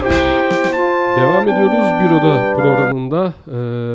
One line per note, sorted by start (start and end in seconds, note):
0.00 0.76 E4
0.00 0.74 G4
0.00 1.46 C5
0.00 0.72 G5
0.72 1.45 F4
0.72 1.49 F4
0.72 1.46 A5
1.45 2.20 B3
1.45 2.91 D4
1.45 2.21 D5
1.45 2.56 G5
2.20 2.92 G3
2.20 2.92 B4
2.57 2.92 F5